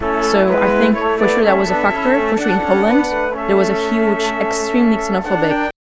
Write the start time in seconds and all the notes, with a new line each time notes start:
0.00 A3 C#4 E4 A4
0.47 G#3 B3 B4
0.93 A3 C#5
0.99 A3
1.19 B3 D5
1.43 C#4 A4 E5
1.66 B3 D4
1.91 C#4 E4
2.12 A3 C#4
2.35 D4 F#5
2.63 C#4
2.88 B3 B4
3.10 A3
3.33 C#4 A4 E5
5.24 D4 F#5
5.47 A#4 G5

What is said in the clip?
So I think for sure that was a factor. For sure in Poland, there was a huge, extremely xenophobic